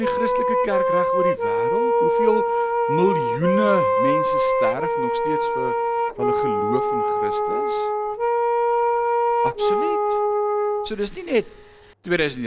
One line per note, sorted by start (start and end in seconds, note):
0.00 0.68 B4
0.69 1.36 C5
1.36 3.40 A#4
3.40 4.75 C5
4.75 6.12 A#4
6.15 8.17 G#4
8.17 9.53 A#4
9.54 10.91 G#4